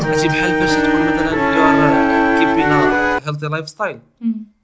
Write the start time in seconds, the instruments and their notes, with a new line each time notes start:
0.00 double bass D#3, cello D#4, flute A#4, clarinet G5
0.68 double bass D4
1.30 double bass C#4, cello E4, flute A4, clarinet A5
1.91 clarinet G5
2.58 double bass D4, cello F#4, clarinet F#5
2.89 cello G#4, flute B4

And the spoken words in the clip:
عرفتي بحال فاش تكون مثلا you are keeping healthy lifestyle.